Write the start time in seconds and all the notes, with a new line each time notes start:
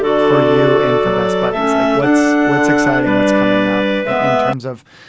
0.00 D3 F#4 A4 D5
1.03 F#3
1.52 A3 C#4 E5
2.01 D4 F#5
2.54 D3
3.03 G3 B4 D5
4.04 G#3 B3 E5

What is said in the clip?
for you and for Best Buddies? Like, what's what's exciting? What's coming up in terms of